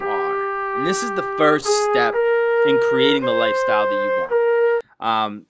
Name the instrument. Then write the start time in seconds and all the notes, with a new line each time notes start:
trombone
0.00 G4
1.65 G#4
2.13 A#4
3.21 C5
4.29 A#4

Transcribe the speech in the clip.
are. And this is the first step in creating the lifestyle that you want. Um,